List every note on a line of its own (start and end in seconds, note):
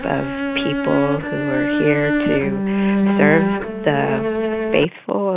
0.00 1.20 C#4
1.21 2.41 D4
2.42 3.62 G3
3.62 4.82 A3